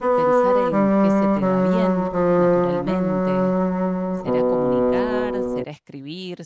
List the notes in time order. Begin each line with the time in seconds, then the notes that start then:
0.00 B3
0.71 G3
1.40 F#3
2.12 F3
2.86 F#3
4.23 B2